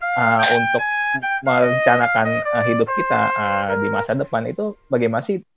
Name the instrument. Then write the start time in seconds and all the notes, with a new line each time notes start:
trumpet
0.00 F5
0.38 G5
0.78 G#5
1.21 G5
1.45 F5
1.62 D#5
2.01 F5
2.24 D#5
2.44 D5
2.87 C5
3.68 A#4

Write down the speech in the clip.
uh, untuk merencanakan uh, hidup kita uh, di masa depan itu bagaimana sih